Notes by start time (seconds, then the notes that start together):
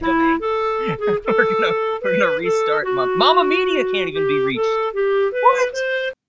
0.01 E4
0.39 A4
0.98 G#4
1.24 A4
2.01 B4
2.43 A4
2.82 F#4
4.12 G4
4.54 A4
4.93 G4
5.32 B4
5.73 C5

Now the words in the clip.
the domain? we're gonna we're gonna restart. Mom- Mama Media can't even be reached. What?